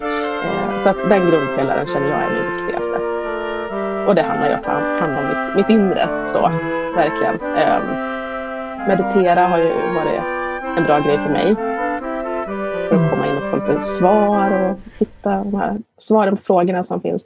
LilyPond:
<<
  \new Staff \with { instrumentName = "flute" } { \time 4/4 \tempo 4 = 130 f''2 e''2 | c''2 d''2 | e''4 f''4 d''4 e''4~ | e''4 d''8 c''8 b'4 c''4 |
d''4 e''2 f''4 | gis''4 g''8 ais''8 g''2~ | g''4 f''4 e''4 d''4 | e''8 f''8 d''2 c''4 | }
  \new Staff \with { instrumentName = "oboe" } { \time 4/4 d''8 c''4 b'8 c''4. ais'8 | a'2 ais'2~ | ais'4 a'4 g'2~ | g'4 fis'4 gis'4 a'4 |
g'2. gis'8 ais'8 | c''4 cis''4 d''4 c''4~ | c''8 b'8 a'4 g'8 a'8 b'4 | c''4. b'16 a'16 b'4 g'4 | }
  \new Staff \with { instrumentName = "clarinet" } { \time 4/4 a'4 g'2. | f'1 | g'4 c'4 d'4 c'4~ | c'8 b8 a4 e'2 |
d'4 c'2. | f'2. e'4 | d'4 c'8 d'8 e'8 f'8 g'4~ | g'4. d'8 g'8 f'8 e'4 | }
  \new Staff \with { instrumentName = "bassoon" } { \time 4/4 d'4 g4 c'4 c4 | f2 ais4 a4 | g4 a4 b4 c'4 | c4 d4 e4 a4 |
b4 c'2 gis8 g8 | f4 ais4 b4 c'4 | g4 a8 b8 c'4 g8 f8 | e8 c8 g2 c4 | }
>>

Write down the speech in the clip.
Eh, så att den grundpelaren känner jag är min viktigaste. Och det handlar ju om att ta hand om mitt, mitt inre. Så, Mm. verkligen. Ehm, meditera har ju varit en bra grej för mig. För att Mm. komma in och få lite svar och hitta de här svaren på frågorna som finns